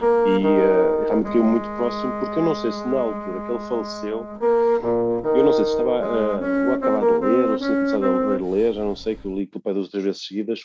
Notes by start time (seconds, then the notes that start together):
0.00 A#3
0.41 D#3
1.23 G#3
4.39 A#3
4.81 A#2
5.22 D#3
6.00 G#3
6.39 C#4
6.81 C4
7.00 A#3
7.20 C4
7.59 C#4
7.99 C4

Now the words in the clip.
e eh, realmente caiu muito próximo, porque eu não sei se na altura que ele faleceu, eu não sei se estava eh, ou a acabar de ler, ou se tinha começado a ler, já não sei, que eu li pelo pé duas ou três vezes seguidas,